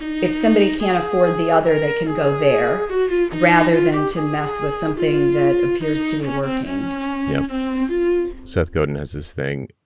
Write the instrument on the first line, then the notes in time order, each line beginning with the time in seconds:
viola
0.00 D#4
0.79 G#4
1.66 A#4
2.06 G#4
2.89 F#4
3.08 F4
3.32 D#4
3.72 F4
3.92 G4
4.16 G#4
4.97 F4
5.80 D#4
6.24 C#4
6.44 C4
6.66 C#4
7.49 C4
7.89 F4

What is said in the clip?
if somebody can't afford the other, they can go there rather than to mess with something that appears to be working. Yep. Seth Godin has this thing